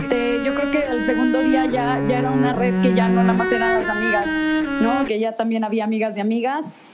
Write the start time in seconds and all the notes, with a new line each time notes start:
0.00 C#4
0.85 D#4
1.71 C#3
2.54 F#3
3.38 F#4
3.83 F4
4.23 D#4
4.64 C#4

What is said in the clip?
Este, yo creo que el segundo día ya, ya era una red que ya no nada más eran las amigas, ¿no? Que ya también había amigas de amigas.